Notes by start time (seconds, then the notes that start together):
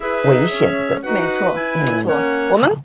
0.00 E4 G#4 B4 E5
0.24 D#4
0.50 C#4 C#5
1.02 D#4 F#4 B4 F#5
1.53 E4 G#5
2.04 A#3 C#4 C#5 F#5